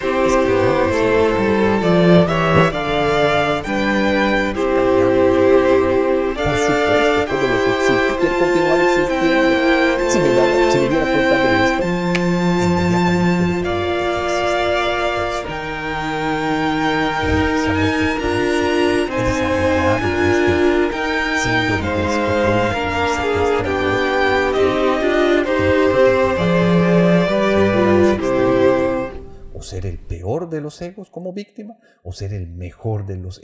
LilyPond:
<<
  \new Staff \with { instrumentName = "violin" } { \time 4/4 \tempo 4 = 66 c''2 d''8 e''8 f''4 | g''4 c''2 f''4 | g''4 a''4 g''4 a''4 | g''4 a''2 f''4~ |
f''4 g''2~ g''8 gis''8 | ais''4 gis''2 g''4 | f''2 g''4 dis''4 | c''4 d''2 c''4 | }
  \new Staff \with { instrumentName = "violin" } { \time 4/4 g'4 a'4. cis''8 d''4 | b'4 g'2 d''4 | c''1~ | c''2. d''4~ |
d''4 ais'2.~ | ais'4 c''4 ais'2 | c''4 ais'8 gis'8 g'2 | c''2 b'4 g'4 | }
  \new Staff \with { instrumentName = "viola" } { \time 4/4 e'2 f'8 g'8 a'4 | d'4 e'2 a'4 | g'4 f'4 e'4 f'4 | e'4 f'2.~ |
f'4 dis'2. | f'4 dis'4 f'4 dis'4~ | dis'4 d'2 dis'8 f'8 | g'4 gis'4 g'8 f'8 e'4 | }
  \new Staff \with { instrumentName = "cello" } { \time 4/4 c'8 b8 a8 g8 f8 e8 d4 | g4 c'2 d'4 | e'4 f'4 c'8 ais8 a4 | c'4 f2 ais4~ |
ais4 dis2 dis'4 | d'4 c'4 d'4 dis'4 | gis4 ais4 b4 c'8 d'8 | dis'8 c'8 f4 g4 c4 | }
>>